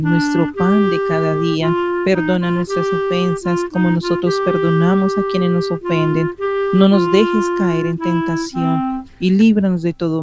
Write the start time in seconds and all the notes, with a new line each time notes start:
0.00 D4
0.54 G4
1.59 F4
2.10 D#4
2.38 F4
2.66 G4
3.41 F4
3.71 D#4
4.00 F4
4.23 G4
5.81 F4
6.38 G4
6.89 F4
7.96 E4
8.50 C4